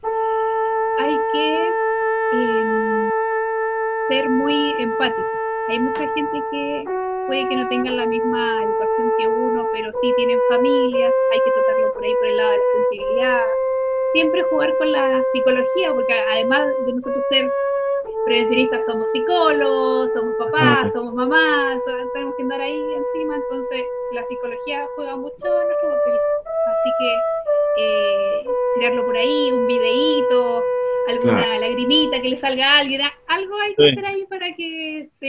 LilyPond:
\new Staff \with { instrumentName = "horn" } { \time 4/4 \tempo 4 = 59 a'1~ | a'2~ a'8. fis'4 a'16~ | a'4.~ a'16 b'4 c''4 b'16~ | b'8. c''2.~ c''16~ |
c''8. cis''4 a'2~ a'16~ | a'8. b'2.~ b'16~ | b'4 d''4 e''4 d''4 | b'1 | }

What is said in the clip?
Hay que em, ser muy empáticos. Hay mucha gente que puede que no tengan la misma educación que uno, pero sí tienen familias, hay que tratarlo por ahí por el lado de la sensibilidad. Siempre jugar con la psicología, porque además de nosotros ser prevencionistas somos psicólogos, somos papás, somos mamás, tenemos que andar ahí encima, entonces la psicología juega mucho en nuestro papel. Así que eh, tirarlo por ahí, un videíto, alguna lagrimita que le salga a alguien, algo hay que hacer ahí para que se